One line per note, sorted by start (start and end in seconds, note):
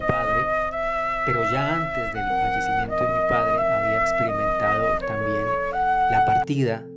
0.00 0.71 D#5
0.71 2.14 E5
2.14 2.85 F#5
2.87 3.57 D#5
3.57 4.27 E5
4.27 4.99 D#5
5.01 5.72 C#5
5.72 6.44 F#5